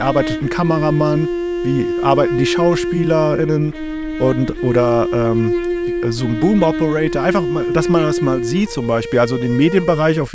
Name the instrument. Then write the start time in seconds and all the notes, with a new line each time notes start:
viola
0.00 D#4
0.43 F4
3.72 D#4
4.55 F4
6.18 D#4
6.98 F4
8.65 A#4